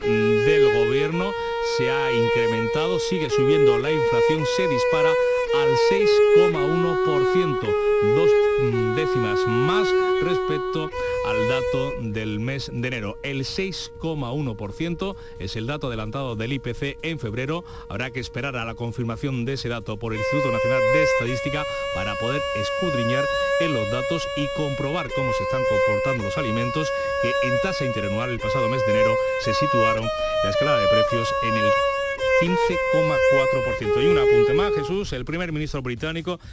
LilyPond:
\new Staff \with { instrumentName = "violin" } { \time 4/4 \tempo 4 = 55 gis'4 ais'2 gis'8 ais'8 | b'4 ais'8 gis'8 fis'4 gis'4 | fis'2 b'4 ais'4~ | ais'1~ |
ais'2~ ais'8 c''4 cis''8~ | cis''2. c''4 | cis''2 c''4 cis''8 dis''8 | d''8 cis''4 c''16 ais'16 c''4 gis'4 | }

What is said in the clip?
mm, del gobierno, se ha incrementado, sigue subiendo la inflación, se dispara al 6,1%, dos Mm, décimas más respecto al dato del mes de enero. El 6,1% es el dato adelantado del IPC en febrero. Habrá que esperar a la confirmación de ese dato por el Instituto Nacional de Estadística para poder escudriñar en los datos y comprobar cómo se están comportando los alimentos que en tasa interanual el pasado mes de enero se situaron la escalada de precios en el 15,4%. Y un apunte más, Jesús, el primer ministro británico